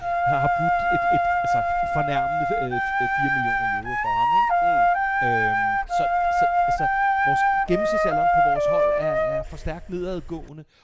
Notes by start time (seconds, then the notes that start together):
0.00 F5
2.69 G5
3.84 G#5
4.04 A#5
4.49 F5
4.94 G5
5.89 F5
6.76 G5
7.67 D#5
8.10 F5
8.55 D5
9.00 D#5